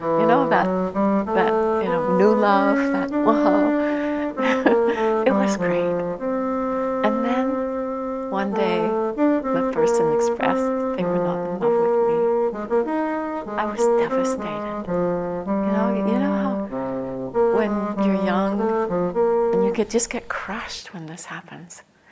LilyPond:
\new Staff \with { instrumentName = "bassoon" } { \time 4/4 \tempo 4 = 97 e4 fis8 g8 a4 b4 | cis'4 d'2 c'8 ais8 | a8 g8 f4 c'2~ | c'4.~ c'16 a4 d'8 c'8 ais16~ |
ais8. c'4 f4 ais4~ ais16~ | ais16 gis16 ais16 dis'4 gis8 ais8 c'8 gis8. | f4 g2 c4 | ais8 gis8 g4 a8 f8 ais4 | }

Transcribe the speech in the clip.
You know that that you know new love, that whoa. it was great. And then one day the person expressed they were not in love with me. I was devastated. You know, you know how when you're young and you get, just get crushed when this happens.